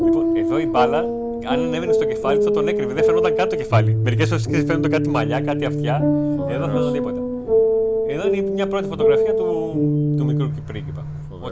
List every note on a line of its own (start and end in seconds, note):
0.00 0.74 E4
0.74 1.48 A#3
1.48 1.85 B3
1.85 2.23 A3
2.23 2.96 G#3
2.96 3.70 A3
3.70 4.45 A2
4.47 5.97 D3
5.99 6.36 D4
6.36 6.71 C#4
6.71 7.46 B3
7.47 8.21 A3
8.21 8.96 G3
8.98 9.72 A3
9.72 10.47 D3